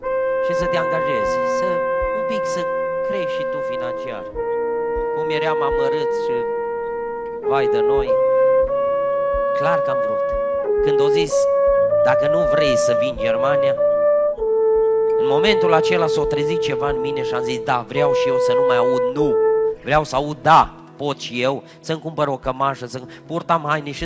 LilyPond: \new Staff \with { instrumentName = "horn" } { \time 4/4 \tempo 4 = 97 c''1~ | c''2. ais'4~ | ais'1 | gis'4 c''4 cis''2~ |
cis''4~ cis''16 gis'4 cis''4 d''8.~ | d''4~ d''16 cis''4 d''4 a'8.~ | a'1~ | a'4 b'2 a'4 | }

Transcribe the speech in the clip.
și să te angajezi, să un pic să crești și tu financiar. Cum eram amărâți și vai de noi, clar că am vrut. Când o zis, dacă nu vrei să vii în Germania, în momentul acela s-a trezit ceva în mine și am zis, da, vreau și eu să nu mai aud nu. Vreau să aud da, pot și eu să-mi cumpăr o cămașă, să purtam haine și